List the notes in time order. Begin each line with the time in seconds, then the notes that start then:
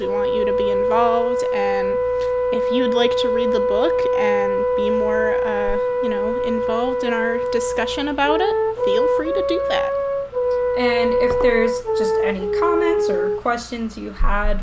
0.00 B4
8.24 A4
8.77 B4
9.24 C#5
10.32 B4
11.85 A4
12.38 G#4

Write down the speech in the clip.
We want you to be involved. And if you'd like to read the book and be more, uh, you know, involved in our discussion about it, feel free to do that. And if there's just any comments or questions you had